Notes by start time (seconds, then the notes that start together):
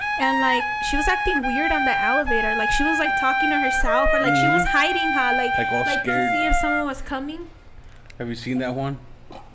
0.00 G#5
0.20 A#5
0.59 G#5
1.42 G5
2.25 G#5
3.03 G5
3.85 D#5
4.25 F5
4.64 G5
6.06 F5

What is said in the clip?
and like she was acting weird on the elevator. Like she was like talking to herself or like she was hiding her like Mm-hmm. Like, scared. to see if someone was coming. Have you seen that one?